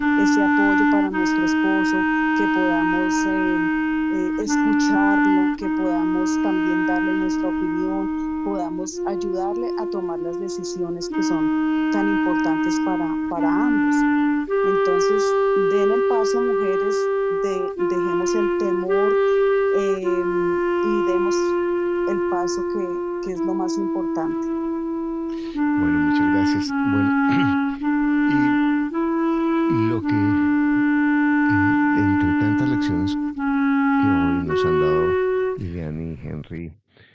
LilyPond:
\new Staff \with { instrumentName = "clarinet" } { \time 4/4 \tempo 4 = 54 d'4 dis'2. | d'4 dis'2. | f'2 dis'2 | d'4 g'2. |
f'4 g'4 f'2~ | f'4 e'2 d'4 | cis'4 d'4 e'4 d'4~ | d'2 cis'4 fis'4 | }